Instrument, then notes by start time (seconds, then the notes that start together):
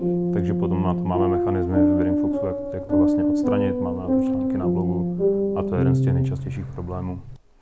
tuba
0.00 F3
1.13 F4
1.72 D4
2.30 C#4
2.89 D4
3.43 B3
4.07 C4
4.62 F3
5.18 G3
5.75 C3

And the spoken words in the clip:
Takže potom na to máme mechanismy v Foxu, jak, jak to vlastně odstranit, máme na to články na blogu a to je jeden z těch nejčastějších problémů.